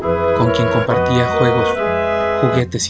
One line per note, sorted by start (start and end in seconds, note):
0.00 0.86 E3
0.00 0.88 E4
0.00 0.43 G#4
0.00 0.44 B4
0.44 0.88 A#4
0.44 0.87 C#5
0.86 1.30 B3
0.86 1.76 F#4
0.86 2.61 B4
0.86 1.74 D#5
1.32 1.75 A#3
1.74 2.61 G#3
1.74 2.61 G#4
1.74 2.61 E5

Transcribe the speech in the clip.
con quien compartía juegos, juguetes